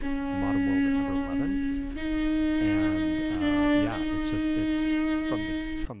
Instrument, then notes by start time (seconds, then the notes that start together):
viola
0.02 C#4
1.95 D#4
3.41 D4
3.91 D#4